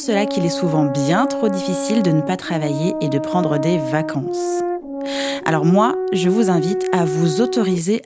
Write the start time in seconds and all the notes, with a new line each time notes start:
0.00 C#4
2.43 D#4
4.20 F4
4.81 C#4
5.41 F#4